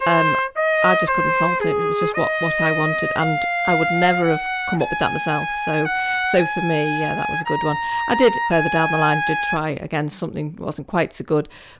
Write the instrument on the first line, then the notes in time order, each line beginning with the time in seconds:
trumpet
0.00 C5
0.55 D#5
1.07 C5
1.60 G#4
2.13 D#5
3.19 F5
4.23 F#5
4.79 G#5
5.85 F#5
6.37 G#5
7.45 A#5
8.51 G#5